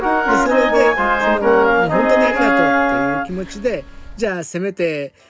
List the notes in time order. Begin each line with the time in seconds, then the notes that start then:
0.00 D#4 F#4 A#4 F#5
0.25 C#4 F4
0.44 C4 D#4 D#5 G#5
0.70 A#3 C#5
0.96 G#3 F4 C5
1.20 D#4
1.40 A#3 C#4 A#4 F#5
1.65 F5
1.87 C4 D#4 G#4 D#5
2.33 C#4 F5